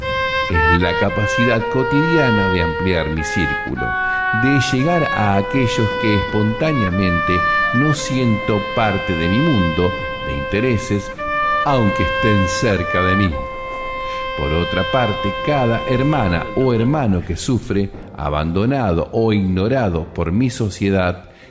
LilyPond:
\new Staff \with { instrumentName = "oboe" } { \time 4/4 \tempo 4 = 113 c''4 a'8 ais'8 c''4 ais'4~ | ais'2 gis'4 fis'4~ | fis'4 cis''4 b'2~ | b'8 cis''8 d''2 c''4~ |
c''1~ | c''4 d''4 c''2 | d''4 c''2.~ | c''1 | }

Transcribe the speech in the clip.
Es la capacidad cotidiana de ampliar mi círculo, de llegar a aquellos que espontáneamente no siento parte de mi mundo de intereses, aunque estén cerca de mí. Por otra parte, cada hermana o hermano que sufre, abandonado o ignorado por mi sociedad,